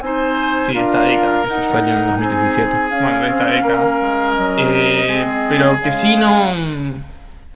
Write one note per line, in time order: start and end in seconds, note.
0.00 0.72 C4
0.00 0.72 D#4
0.00 0.73 C5
0.00 0.72 G#5
0.72 1.46 D4
0.72 1.44 F4
0.72 2.18 A#4
0.72 1.46 F5
1.46 2.91 D#4
1.46 2.20 D#4
1.46 2.16 F#5
2.16 2.91 C4
2.16 3.62 G#4
2.16 2.88 G#5
2.89 3.27 C#4
2.89 5.08 C#4
2.89 4.33 F5
3.28 3.62 C4
3.62 3.98 A#3
3.62 5.06 A#4
4.01 4.37 G#3
4.33 5.07 F#3
4.33 5.78 D#5
5.07 5.78 G#3
5.07 5.78 C4
5.07 6.52 G#4
5.78 6.51 C#3
5.78 6.51 G#3
5.78 6.55 F5